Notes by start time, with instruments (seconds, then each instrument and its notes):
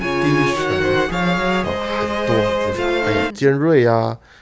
0.00 cello C#3, viola F4, violin C#5 G#5
0.54 cello D#3, viola F#4, violin F#5
0.81 violin C5
1.08 cello F3, viola G#4, violin C#5 F5
1.37 cello F#3
1.63 cello G#3, violin C5 D#5
2.74 cello A3, viola F4, violin F5
3.02 viola D#4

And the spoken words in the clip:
低沉，呃，很多很复杂，还有嗯尖锐啊、